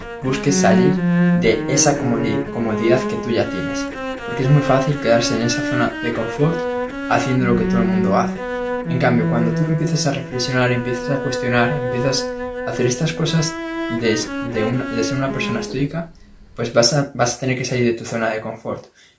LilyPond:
\new Staff \with { instrumentName = "cello" } { \time 4/4 \tempo 4 = 122 ais8 gis8 fis4 f4 dis4 | cis4 gis2 cis'4 | c'8 ais8 c'4 cis'4 d'4 | dis'8 ais8 b4 cis'4 fis4~ |
fis4 b4 e2~ | e4 b2.~ | b2. e'4~ | e'8 dis'8 cis'8 c'8 cis'4 gis4 | }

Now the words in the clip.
busques salir de esa comodidad que tú ya tienes, porque es muy fácil quedarse en esa zona de confort haciendo lo que todo el mundo hace. En cambio, cuando tú empiezas a reflexionar, empiezas a cuestionar, empiezas a hacer estas cosas de, de, ser una persona estoica, pues vas a, vas a tener que salir de tu zona de confort.